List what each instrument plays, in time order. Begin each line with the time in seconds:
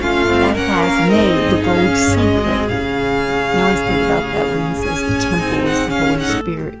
0.00 cello A3, viola C#4, violin F4 F5
0.27 viola C4
0.52 cello A#3, viola C#4, violin A#4 F#5
0.82 violin F5
1.07 cello C4, viola D#4, violin D#5
1.34 violin G#4
1.63 cello C#4, violin F5
1.88 viola C#4
2.16 cello G#3, violin D#5
2.43 viola C4
2.68 cello C#3, viola C#4, violin F5
4.81 cello C#4, violin G#5
5.38 cello C4, viola D#4
5.65 violin F#5
5.88 viola C#4, cello C#4, violin F5
6.19 viola D#4, violin F#5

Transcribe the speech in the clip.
that has made the gold sacred? You always think about that when he says the temple is the Holy Spirit.